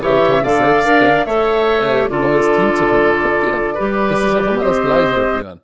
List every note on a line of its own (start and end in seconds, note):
0.00 0.42 E3
0.00 0.43 G4
0.00 0.43 C#5
0.00 0.44 E5
0.42 0.84 D3
0.42 0.84 A4
0.42 1.26 D5
0.42 1.24 F5
0.84 1.25 D4
0.84 1.25 A#4
1.24 2.09 A3
1.24 1.89 A4
1.24 2.09 C#5
1.24 2.08 E5
1.91 2.09 G4
2.08 3.78 D3
2.08 3.76 F4
2.08 3.74 A4
2.08 4.58 D5
3.74 4.60 G3
3.74 5.42 G4
3.74 4.57 B4
4.58 5.42 C4
4.58 5.42 C5
4.58 5.41 D#5